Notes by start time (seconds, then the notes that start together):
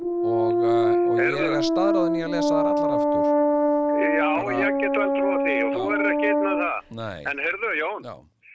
0.00 F4
1.36 E4
2.24 D4
4.46 C#4
5.81 D4